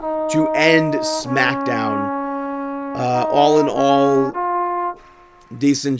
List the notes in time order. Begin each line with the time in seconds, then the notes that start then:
0.00 D#4
1.24 C#4
3.10 D#4
3.74 C#4
4.34 F4